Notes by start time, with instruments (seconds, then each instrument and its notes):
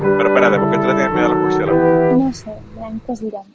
0.00 tuba G3, trombone G3, horn D4, trumpet B4
0.54 tuba C#3, horn E4, trumpet A4
1.10 tuba D#3, trombone F#3, horn F#4
1.65 tuba E3, trombone B3, horn E4, trumpet G4